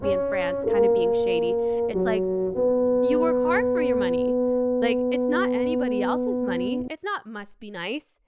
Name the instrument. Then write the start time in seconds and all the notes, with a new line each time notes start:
tuba
0.01 C#4
0.65 A#3
1.93 F#3
2.54 B3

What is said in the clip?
be in France, kind of being shady. It's like, you work hard for your money. Like, it's not anybody else's money. It's not must be nice.